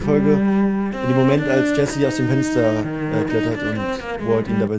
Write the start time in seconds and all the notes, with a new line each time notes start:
0.02 G3
0.93 C4
1.38 D4
1.89 D#4
2.83 D#3
3.28 D#4
3.54 D4
3.76 C4
3.99 A#3
4.19 G#3
4.47 G3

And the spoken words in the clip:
Folge. In dem Moment, als Jesse aus dem Fenster äh, klettert und Walt ihn dabei